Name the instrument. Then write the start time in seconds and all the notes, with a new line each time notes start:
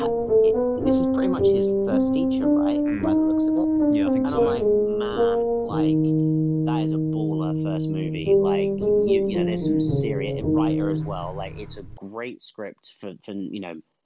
tuba
0.00 A#3
0.28 A3
0.53 B3
0.84 C4
1.39 G3
1.90 C4
2.42 D4
3.02 D#4
3.79 D4
4.05 C4
4.34 A#3
4.58 G#3
5.16 A#3
5.70 D#3
8.25 G3
8.80 G#3
9.06 G3
9.34 F3
9.60 D#3
9.88 C#3
10.43 D#3